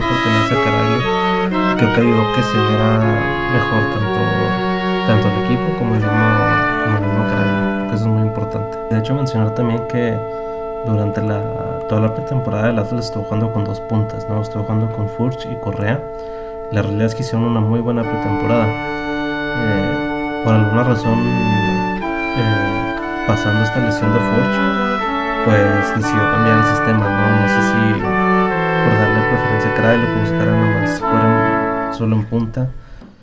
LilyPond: <<
  \new Staff \with { instrumentName = "oboe" } { \time 4/4 \tempo 4 = 60 e''4 dis''8 e''16 fis''16 dis''4 cis''4~ | cis''2 d''4 e''4~ | e''1~ | e''1~ |
e''2 fis''2~ | fis''4 a''4 g''4 fis''4 | e''2 d''4 b'4 | d''8 c''8 b'2 a'4 | }
  \new Staff \with { instrumentName = "oboe" } { \time 4/4 dis''8 cis''4 c''16 ais'16 c''4 gis'4 | ais'2 fis'4 b'4 | a'1~ | a'1~ |
a'1~ | a'1 | b'4 a'8 g'8 fis'4 g'4 | a'2~ a'8 gis'8 e'4 | }
  \new Staff \with { instrumentName = "saxophone" } { \time 4/4 e'8 gis'8 a'8 dis'8 gis'8 fis'8 f'4 | fis'2 d'2 | cis'1~ | cis'1~ |
cis'2 d'2~ | d'2 e'4. d'8~ | d'8 cis'16 b16 cis'4 d'4. e'8 | fis'2 e'8. d'16 cis'4 | }
  \new Staff \with { instrumentName = "cello" } { \time 4/4 cis'4 fis4 gis4 cis4 | fis2 b8 a8 g4 | a1~ | a1~ |
a2 d2~ | d4 fis4 cis'4 d'4 | g4 a4 d4 g4 | fis8 e8 d4 e4 a,4 | }
>>